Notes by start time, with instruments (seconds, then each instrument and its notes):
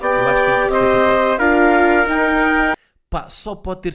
0.00 bassoon B3, viola G4, trumpet D5, clarinet G5
0.68 bassoon C4, trumpet C5, clarinet D#5
1.37 bassoon D4, viola F4, trumpet A#4, clarinet F5
2.05 viola D#4, bassoon D#4, clarinet G5